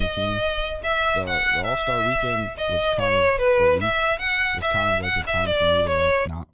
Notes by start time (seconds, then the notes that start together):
0.00 D#5
0.83 E5
1.26 F#5
1.63 E5
2.57 D#5
2.98 C#5
3.38 B4
3.80 E5
4.18 F#5
4.61 E5
5.02 F#5
5.26 E5
5.46 D5
5.86 C#5